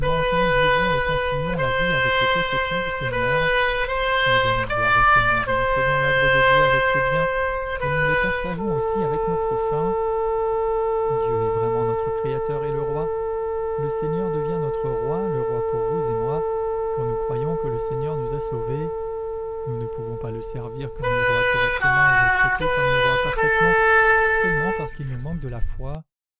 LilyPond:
\new Staff \with { instrumentName = "oboe" } { \time 4/4 \tempo 4 = 77 b'2 c''2 | b'4 c''4 d''4 c''4~ | c''2 b'4 a'4~ | a'1~ |
a'1~ | a'1~ | a'2. b'4 | fis'4 b'4 a'2 | }